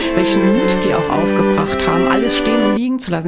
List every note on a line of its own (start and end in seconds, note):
0.00 0.26 A3
0.00 0.53 E4
0.00 1.12 A4
0.00 1.09 C5
0.26 0.54 G3
0.53 0.83 F#3
0.53 1.64 D4
0.83 1.10 D3
1.09 1.66 G3
1.09 2.77 G4
1.09 1.65 B4
1.66 2.22 C4
1.66 2.23 C4
1.66 2.22 E5
2.23 2.77 B3
2.23 2.77 D4
2.23 2.77 D5